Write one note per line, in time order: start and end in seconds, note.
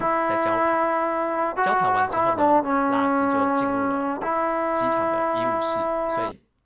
0.00 1.56 E4
1.56 2.09 F#4
2.12 2.37 E4
2.37 2.63 D4
2.63 4.21 C#4
4.22 6.32 E4